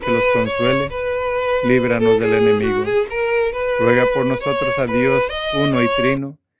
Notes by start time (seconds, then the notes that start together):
0.02 B4
0.45 C#5
0.89 B4
1.99 A4
2.21 G#4
2.62 F#4
2.85 G#4
3.09 A#4
3.52 B4
4.39 C#5
4.87 B4
5.29 D#5
5.72 C#5